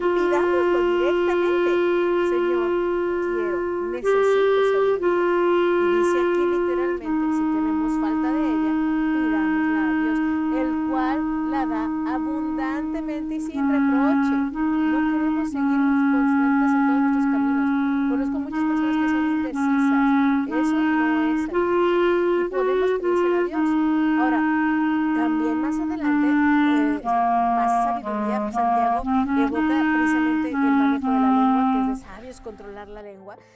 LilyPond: \new Staff \with { instrumentName = "clarinet" } { \time 4/4 \tempo 4 = 60 f'1 | g'4 f'2 dis'4~ | dis'1~ | dis'4. cis'4 dis'4 cis'8~ |
cis'2~ cis'8 dis'4 cis'8~ | cis'8 dis'4 f'4 fis'8 f'8 dis'8~ | dis'2 d'4 ais4 | gis8 ais8 c'16 cis'16 dis'4 cis'8 c'4 | }